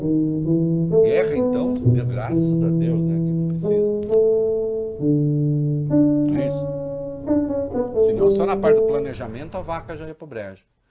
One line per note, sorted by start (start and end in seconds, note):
0.00 0.45 D#3
0.45 0.90 E3
0.90 1.35 A3
1.35 1.80 B3
1.84 2.28 B2
2.28 3.63 E3
3.63 4.08 G#3
4.08 4.99 A3
4.99 5.90 D3
5.90 6.34 D4
6.34 7.25 C#4
7.27 7.48 D4
7.48 7.70 C#4
7.74 7.94 B3
7.94 8.17 A3
8.18 8.63 G3
8.63 9.09 A3